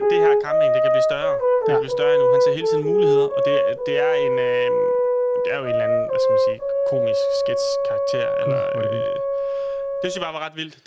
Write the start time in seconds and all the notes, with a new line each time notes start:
0.00 G#4
0.47 D#5
1.19 C#5
1.40 B4
1.61 A4
1.88 B4
2.60 A4
2.81 G#4
3.29 C#5
3.77 B4
5.62 D#5
6.09 C5
6.58 C#5